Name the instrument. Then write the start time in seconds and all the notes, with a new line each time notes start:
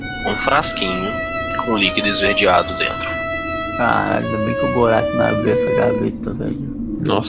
violin
0.00 F#5
0.61 E5
1.82 D#5
2.45 E5
4.22 C#5
4.86 D5
5.45 B4